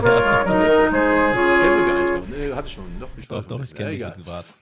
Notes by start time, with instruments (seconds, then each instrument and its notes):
0.00 bassoon A#3, oboe F4, clarinet A#4, flute C#5
0.24 bassoon G#3
0.45 bassoon F#3, clarinet D#4, oboe A#4, flute D#5
0.65 bassoon D#3
0.91 bassoon G#3, oboe G#4, flute C5
1.33 bassoon C#3, clarinet F4, flute C#5